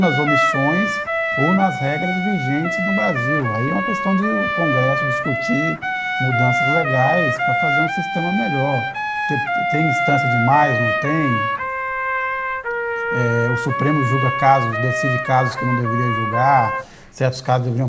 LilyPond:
\new Staff \with { instrumentName = "trumpet" } { \time 4/4 \tempo 4 = 114 fis''8 e''8 d''4 e''4 fis''4~ | fis''4 e''4 d''8 cis''4. | d''2 e''4 fis''4 | f''4 dis''4 f''4 g''4~ |
g''4 gis''4 f''2 | dis''4 cis''4 c''2 | ais'2 cis''2 | dis''4 cis''8 c''8 cis''4 c''4 | }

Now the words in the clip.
nas omissões ou nas regras vigentes no Brasil. Aí é uma questão de o Congresso discutir mudanças legais para fazer um sistema melhor. Tem, tem instância demais, não tem? É, o Supremo julga casos, decide casos que não deveria julgar, certos casos deveriam